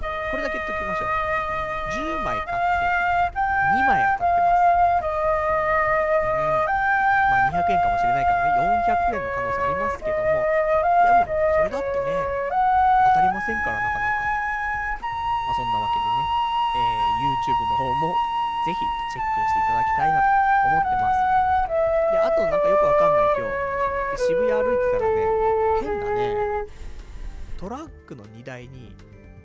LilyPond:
\new Staff \with { instrumentName = "flute" } { \time 4/4 \tempo 4 = 72 dis''2. f''4 | g''4 f''4 dis''2 | g''4 f''2 cis''4 | dis''4 f''8 dis''8 cis''4 fis''4 |
gis''2 ais''2~ | ais''2. a''4 | g''4 fis''4 e''4 d''4 | cis''4 b'4 a'4 gis'4 | }